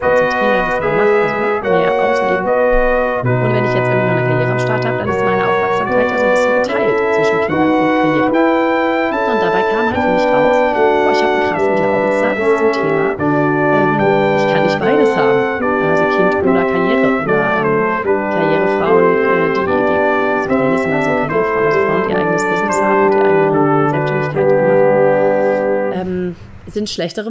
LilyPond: <<
  \new Staff \with { instrumentName = "trumpet" } { \time 4/4 \tempo 4 = 74 dis''4 e''4 fis''4 dis''4 | b'2~ b'16 cis''4 d''8.~ | d''16 e''4 fis''4 g''4 a''8.~ | a''16 g''4 fis''4 e''4.~ e''16~ |
e''16 d''4 g''4 fis''4 d''8.~ | d''16 e''4 d''8 c''8 b'4 c''8.~ | c''16 d''4 e''4 c''4 d''8. | c''8 b'8 a'8 b'8 g'2 | }
  \new Staff \with { instrumentName = "horn" } { \time 4/4 b'2 cis''4 b'4 | fis'2~ fis'16 ais'4 b'8.~ | b'16 a'4 b'2 a'8.~ | a'16 b'4 fis'4 b'4 a'8 g'16~ |
g'16 fis'4 b'4 a'4 g'8.~ | g'4~ g'16 a'4 g'4.~ g'16~ | g'2~ g'16 a'4.~ a'16 | g'4. fis'8 d'2 | }
  \new Staff \with { instrumentName = "trombone" } { \time 4/4 fis'4 gis'4 fis'2 | dis'2~ dis'16 fis'4.~ fis'16~ | fis'16 e'4 fis'4 e'4.~ e'16~ | e'16 d'2. cis'8.~ |
cis'16 d'2 c'4 d'8.~ | d'16 c'4 a4 d'4 c'8.~ | c'16 d'4 c'8 d'8 e'4 d'8.~ | d'2 b2 | }
  \new Staff \with { instrumentName = "tuba" } { \time 4/4 b4 gis4 ais4 b4 | b,2~ b,16 fis4 b8.~ | b16 cis'4 dis'4 e'4 cis'8.~ | cis'16 b4 a4 g4 a8.~ |
a16 d4 g4 a4 b8.~ | b16 c'4 fis4 g4 a8.~ | a16 b4 c'8. b16 a8 g8 fis8. | g4 d4 g2 | }
>>